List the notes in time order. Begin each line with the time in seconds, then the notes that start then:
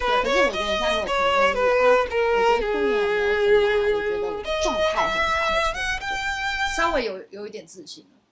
0.00 B4
0.24 C#5
0.53 D#5
1.07 C#5
1.54 B4
2.10 A#4
2.61 G#4
4.44 D#5
4.96 E5
5.74 F#5
6.00 G5